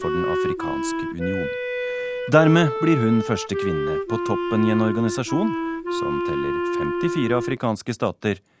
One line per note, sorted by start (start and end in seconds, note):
0.00 0.56 F#4
0.56 1.14 E4
1.18 2.33 B4
2.33 3.49 A4
3.51 4.06 G4
4.06 5.22 F4
5.25 5.83 E4
5.83 7.57 F4